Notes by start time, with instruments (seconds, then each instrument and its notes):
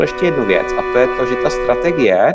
0.00 bassoon B3, cello F#4, clarinet B4, oboe D5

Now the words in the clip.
ještě jednu věc, a to je to, že ta strategie,